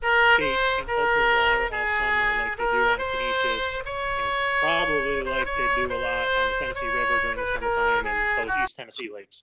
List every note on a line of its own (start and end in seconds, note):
0.02 0.40 A#4
0.40 0.83 C5
0.87 1.71 A#4
1.71 2.57 G#4
2.58 2.97 A#4
2.97 3.83 C5
3.85 5.24 C#5
5.25 5.45 C5
5.45 5.88 C#5
5.89 6.74 C5
6.74 7.36 C#5
7.36 7.57 B4
7.61 8.03 A#4
8.03 8.46 G#4
8.47 8.67 F#4